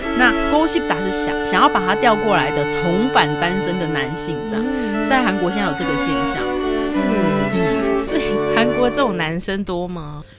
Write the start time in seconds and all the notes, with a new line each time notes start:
0.00 C#4 E4 A4 E5
0.58 D4 F#5
1.76 D3
4.62 D4
4.93 E5
5.20 F#5
5.48 C#4
5.78 B3 C#4 C#5
6.06 A#3
6.36 B3 D4 F#4
6.61 A3
6.93 G3 B4 E5
7.49 A3 C#4 A4
7.80 G4
8.06 D3 A3 F#4 D5